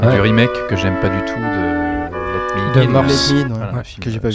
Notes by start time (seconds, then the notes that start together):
0.00 B3 F#4 B4 D5
0.67 C#4 E4 A4 E5
1.40 D4 F#5
2.08 B3 F#4 D5 G#5
2.80 C#4 F4 C#5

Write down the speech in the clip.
Et Ouais. Du remake que j'aime pas du tout de Let Me De In. Morse. Let Me In, ouais, Voilà, ouais, le film que j'ai pas vu.